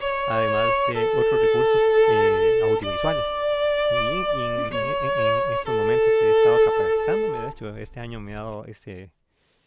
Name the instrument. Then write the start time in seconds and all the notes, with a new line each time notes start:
violin
0.00 C#5
0.94 A4
2.83 D5
4.71 C#5
5.65 A4